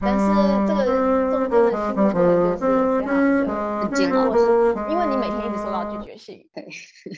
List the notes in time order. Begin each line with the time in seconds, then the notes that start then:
0.01 G3
0.85 C4
1.50 A#3
1.71 G#3
1.95 G3
2.13 F3
2.60 C4
3.04 C#4
3.46 G#3
3.90 C#4
4.09 C4
4.31 A#3
4.74 G#3